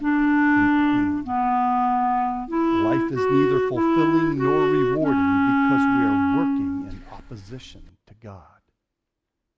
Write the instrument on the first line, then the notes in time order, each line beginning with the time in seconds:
clarinet
0.00 D4
1.23 B3
2.47 E4
3.12 F#4
3.72 E4
4.36 F#4
5.00 C#4